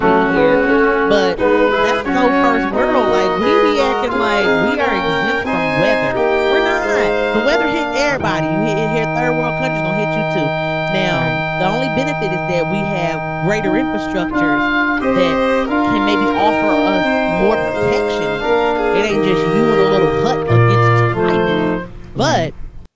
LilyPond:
<<
  \new Staff \with { instrumentName = "oboe" } { \time 4/4 \tempo 4 = 88 fis'2 b'4 cis''4 | dis''2 f''4 g''4 | gis''4 g''4 f''2 | g''1~ |
g''1~ | g''4 f''4 dis''4 f''4 | g''2 f''2 | dis''2 d''4 c''4 | }
  \new Staff \with { instrumentName = "violin" } { \time 4/4 cis'2 dis'8 gis'8 cis'4 | fis'4 b'8 ais'8 gis'4 ais'4 | c''4 g'4 c''4 ais'4~ | ais'1~ |
ais'1~ | ais'2 c''4 ais'4~ | ais'4 c''2 ais'8 gis'8 | g'2 f'4. dis'8 | }
  \new Staff \with { instrumentName = "trombone" } { \time 4/4 a8 b8 cis'4 b8 e'8 fis'4 | dis'4 gis'8 fis'8 f'8 dis'8 cis'4 | dis'2. d'4 | dis'1~ |
dis'1~ | dis'4 f'4 g'4 f'4 | dis'2. d'4 | ais2. a4 | }
  \new Staff \with { instrumentName = "tuba" } { \time 4/4 fis8 gis8 a4 gis4 fis4 | b8 ais8 gis4 cis'8 c'8 ais4 | c'4 ais4 gis4 ais4 | dis1~ |
dis1 | dis'4 d'4 c'4 d'4 | dis'8 d'8 c'8 ais8 gis4 ais4 | dis2 ais,4 f4 | }
>>